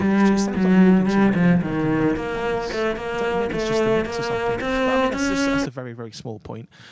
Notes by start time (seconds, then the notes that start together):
0.00 G3
0.55 F#3
1.06 G3
1.34 F3
1.62 D#3
2.16 A#3
2.72 A3
2.96 A#3
3.52 A3
4.05 A#3
4.60 C4
5.12 C#4